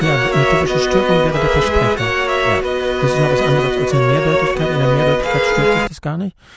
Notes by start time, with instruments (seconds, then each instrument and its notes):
0.00 cello A#3, viola F#4, violin C#5 F#5
0.31 violin E5
0.66 cello B3, violin B4 D#5
1.30 cello A#3, viola G#4, violin E5
1.64 cello G#3
1.95 cello A#3, viola F#4, violin C#5 F#5
2.28 violin E5
2.62 cello B3, violin B4 D#5
3.88 cello A#3, violin C#5
4.53 cello B3, violin B4 D#5
5.23 cello A#3, viola G#4, violin F5
5.54 cello G#3